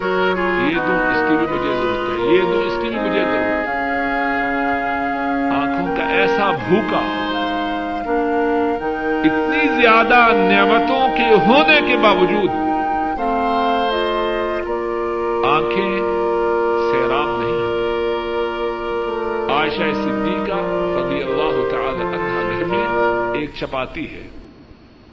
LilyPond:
<<
  \new Staff \with { instrumentName = "flute" } { \time 4/4 \tempo 4 = 82 cis''4 dis''2 cis''4 | dis''4 f''2. | g''4 gis''4 f''2 | g''2 f''4 g''4 |
gis''4 g''4 f''4 dis''4 | d''1~ | d''2. dis''4 | d''4 c''2 d''4 | }
  \new Staff \with { instrumentName = "oboe" } { \time 4/4 ais'8 gis'8 fis'4 b'4 ais'4 | gis'1 | ais'4 c''2 ais'4~ | ais'1~ |
ais'2 c''2 | ais'1~ | ais'1~ | ais'2 a'4 ais'4 | }
  \new Staff \with { instrumentName = "clarinet" } { \time 4/4 fis'8 f'8 dis'4 f'2 | dis'4 cis'2.~ | cis'4 dis'2 d'4 | dis'2 d'4 dis'4 |
f'4 dis'4 c'4 f'4~ | f'1~ | f'2. dis'4 | f'4 g'4 f'2 | }
  \new Staff \with { instrumentName = "bassoon" } { \time 4/4 fis4 b8 ais8 gis4 ais4 | c'4 cis'4 cis4 cis'4 | ais4 gis2 ais4 | dis2 ais4 dis'4 |
d'4 dis'4 a2 | ais1~ | ais2 a4 g4 | f4 dis4 f4 ais,4 | }
>>